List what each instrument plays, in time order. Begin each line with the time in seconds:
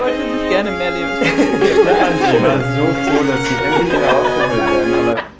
0.00 cello C4, viola D#4, violin G#4 D#5
0.62 viola C#4, cello C#4, violin F5
1.28 violin G#5
1.93 cello C4, viola D#4
2.56 viola C#4, cello C#4, violin F5
3.22 cello A#3, violin A#4 F#5
3.56 viola F#4
3.85 cello B3, violin D#5 G#5
4.49 cello C#4, viola F4, violin C#5
4.84 violin G#4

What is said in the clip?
wollte sich gerne mehr Lebenspunkte. Ich war so froh, dass sie endlich wieder aufgefüllt werden, aber